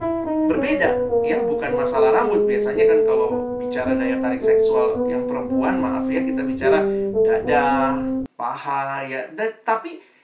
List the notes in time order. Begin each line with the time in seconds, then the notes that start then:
0.00 E4
0.26 D#4
0.55 C#4
0.84 B3
1.09 A#3
1.68 B3
1.94 A3
2.19 G#3
2.75 A3
3.29 B3
3.85 C4
4.41 A3
4.94 B3
5.49 C4
6.62 G3
7.13 A3
7.44 B3
7.69 C4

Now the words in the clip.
berbeda ya bukan masalah rambut biasanya kan kalau bicara daya tarik seksual yang perempuan maaf ya kita bicara dada paha ya Da- tapi